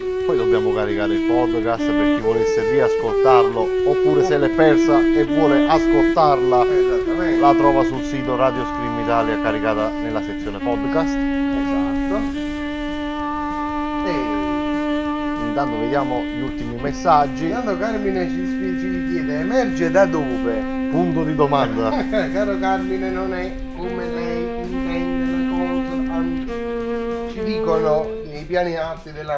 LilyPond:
\new Staff \with { instrumentName = "viola" } { \time 4/4 \tempo 4 = 68 fis'4 e'4 d'8 a'4 g'8 | fis'4 e'4 d'8 e'8 fis'4 | e'4 d'2. | cis'2 d'2~ |
d'2. c'4~ | c'1~ | c'2. ais4 | c'2 ais4 a4 | }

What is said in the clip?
Poi dobbiamo caricare il podcast per chi volesse riascoltarlo oppure se l'è persa e vuole ascoltarla. La trova sul sito Radio Scream Italia caricata nella sezione podcast. Esatto. E Intanto vediamo gli ultimi messaggi. intanto Carmine ci, ci chiede emerge da dove? Punto di domanda. Caro Carmine non è come lei intende la cosa, anzi ci dicono nei piani alti della